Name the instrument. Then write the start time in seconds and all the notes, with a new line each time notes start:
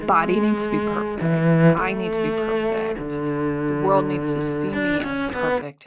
cello
0.00 G#3
1.20 E3
1.77 A3
2.98 D3
4.73 D4
5.03 C#4
5.32 B3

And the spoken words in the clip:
body needs to be perfect. I need to be perfect. The world needs to see me as perfect